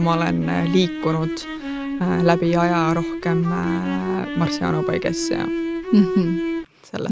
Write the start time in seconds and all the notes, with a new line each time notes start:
0.00 D#4
0.42 C#4
0.80 D#4
1.21 E4
1.41 D#4
1.59 C#4
2.03 F#4
2.45 E4
3.21 F#4
3.44 G4
3.63 E4
3.82 C#4
4.01 F#4
4.22 D4
4.62 F#4
5.03 E4
5.83 F#4
6.23 E4